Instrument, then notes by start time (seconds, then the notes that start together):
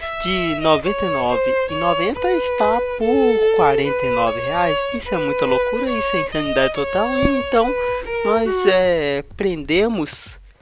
violin
0.00 E5
0.60 D#5
0.83 C#5
1.29 C5
1.68 C#5
2.14 B4
3.00 A4
3.84 B4
4.26 C#5
5.05 B4
5.86 C#5
6.32 D#5
6.74 C#5
7.60 B4
8.05 A#4
8.44 F#4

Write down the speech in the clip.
de R$ 99,90 está por 49 reais. Isso é muita loucura, isso é insanidade total. E então nós é, prendemos